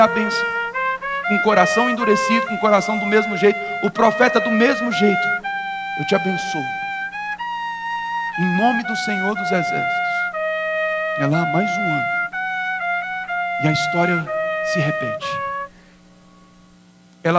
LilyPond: \new Staff \with { instrumentName = "trumpet" } { \time 4/4 \tempo 4 = 122 ais'4. c''8 cis''8 f''8 dis''4 | c''4 f''2. | dis''2 f''4 g''4~ | g''2~ g''8 gis''8 ais''4~ |
ais''4 gis''4 fis''4 f''4~ | f''4 dis''2 f''4~ | f''4 fis''4 f''8 fis''8 f''4~ | f''4 dis''2 cis''4 | }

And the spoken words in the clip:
a bênção, com o coração endurecido, com o coração do mesmo jeito, o profeta do mesmo jeito, eu te abençoo. Em nome do Senhor dos Exércitos. É lá mais um ano. E a história se repete. Ela